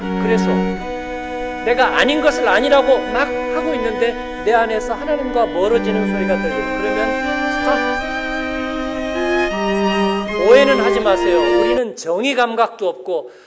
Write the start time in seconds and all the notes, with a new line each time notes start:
0.00 F#3 C#4 A#4 F#5
0.79 B3 D#4 B4
4.95 D4
5.71 G3 G5
6.47 C4 D#4 C5
7.22 D4 D5
7.60 B3
7.98 C4 D#4 D#5
9.13 F4 G#5
9.50 G3 G4 A#5
10.27 G#3 G#4 C6
10.68 G4
11.02 A#3 F4 A#5
11.43 D5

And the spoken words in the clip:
그래서 내가 아닌 것을 아니라고 막 하고 있는데 내 안에서 하나님과 멀어지는 소리가 들려요. 그러면 스탑. 오해는 하지 마세요. 우리는 정의 감각도 없고